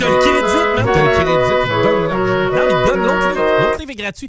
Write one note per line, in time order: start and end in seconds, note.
0.01 0.40 B3
0.01 0.40 F#4
0.01 0.85 B4
0.01 0.41 D#5
0.40 0.82 G#3
0.40 0.82 G#4
0.40 0.83 E5
0.82 1.24 A#3
0.82 1.67 F#4
0.82 1.25 C#5
0.82 1.05 F#5
1.05 1.24 E5
1.24 1.67 B3
1.24 2.09 B4
1.24 1.66 D#5
1.68 2.10 E3
1.68 2.11 G#4
1.68 2.49 C#5
2.10 2.52 F#3
2.10 3.78 F#4
2.10 2.51 A#4
2.49 2.93 B3
2.49 2.93 B4
2.49 2.91 D#5
2.93 3.35 F#3
2.93 3.34 A#4
2.93 3.35 C#5
3.34 3.77 D#3
3.34 3.76 C5
3.34 3.77 D#5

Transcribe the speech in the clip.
te le crédite, man. Il te le crédite, il te donne l'argent. Non, il te donne l'autre livre. L'autre livre est gratuit.